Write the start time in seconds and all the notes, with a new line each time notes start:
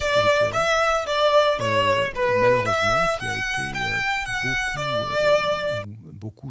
0.00 D5
0.52 E5
1.06 D5
1.59 C#5
2.15 B4
2.65 E5
3.19 F#5
3.74 G5
4.25 F#5
4.76 D5